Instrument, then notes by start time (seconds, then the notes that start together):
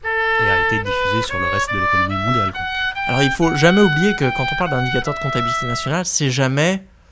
oboe
0.03 A4
0.84 B4
1.29 C#5
1.67 D5
2.09 E5
2.54 F#5
2.95 G5
3.41 F#5
4.21 G5
4.64 F#5
5.05 E5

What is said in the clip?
et a été diffusé sur le reste de l'économie mondiale. Quoi. Alors il faut jamais oublier que quand on parle d'indicateur de comptabilité nationale, c'est jamais